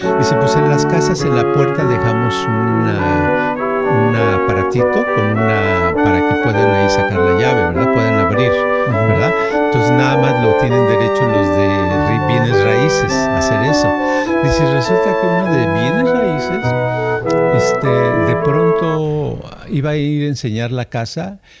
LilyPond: <<
  \new Staff \with { instrumentName = "trumpet" } { \time 4/4 \tempo 4 = 101 fis'2 gis'4 a'4~ | a'4 b'4 cis''2 | d''4 e''4 fis''4 g''4 | fis''4 e''4 d''4 e''4 |
fis''4 g''4 ais''4 a''4~ | a''4 g''4 a''2 | gis''4 a''4 gis''4 fis''4~ | fis''4 e''4 d''4 cis''4 | }
  \new Staff \with { instrumentName = "horn" } { \time 4/4 cis'4 fis'4 f'4 fis'4~ | fis'2 g'4 fis'4~ | fis'8 b'8 a'2 b'4 | a'4 g'8 a'8 b'4 a'4~ |
a'4 b'8 c''8 d''2~ | d''8 c''8 b'4 e''4 d''8 c''8 | b'4 cis''4 b'4. fis'8 | b'8 a'8 gis'8 a'8 b'8 gis'8 a'4 | }
  \new Staff \with { instrumentName = "trombone" } { \time 4/4 a2 cis'2~ | cis'4 d'4 e'8 d'8 cis'4 | b8 g'8 fis'8 e'8 d'8. cis'16 d'4 | c'8 d'8 e'4 g'4 e'4 |
d'2 g'2 | fis'4 g'2 fis'4 | e'1 | dis'4 b4 e'2 | }
  \new Staff \with { instrumentName = "tuba" } { \time 4/4 fis4 d4 cis4 fis4~ | fis8 e8 d8 b4. ais4 | b4 cis'4 d'4 g4 | a8 b8 c'4 b4 cis'4 |
d'4 ais8 a8 g4 d'4 | d4 g4 c'4 d'4 | e'4 a4 e4 b4 | b,4 e8 fis8 gis8 e8 a4 | }
>>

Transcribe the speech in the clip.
Dice, pues en las casas en la puerta dejamos una un aparatito con una para que puedan ahí sacar la llave, ¿verdad? Puedan abrir, ¿verdad? Entonces nada más lo tienen derecho los de bienes raíces a hacer eso. Dice, resulta que uno de bienes raíces este de pronto iba a ir a enseñar la casa